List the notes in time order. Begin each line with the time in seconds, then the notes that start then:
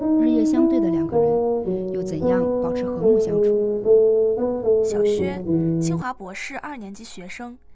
0.00 D#4
0.54 E4
1.12 A#3
1.65 F#3
2.21 B3
3.00 A3
3.28 G#3
3.84 A3
4.37 B3
4.63 A3
4.90 G#3
5.18 F#3
5.45 E3